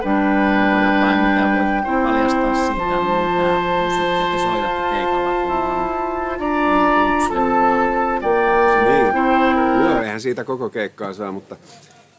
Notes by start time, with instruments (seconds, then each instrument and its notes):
0.00 bassoon G3, clarinet D4, oboe B4, flute G5
1.84 bassoon C4, clarinet E4, oboe C5
2.74 bassoon F3, clarinet F4, flute A5
4.58 bassoon F4
5.48 bassoon E4
6.39 bassoon D4, oboe D5, flute A#5
7.29 bassoon C4, oboe A4, flute A5
8.21 bassoon A#3, oboe D5, flute G5
9.12 bassoon C4, clarinet E4, oboe C5
9.55 oboe A#4